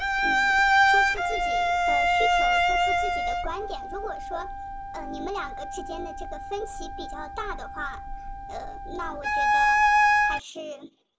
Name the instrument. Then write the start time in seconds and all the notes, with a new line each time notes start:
violin
0.00 G5
1.16 F5
3.46 G5
9.24 G#5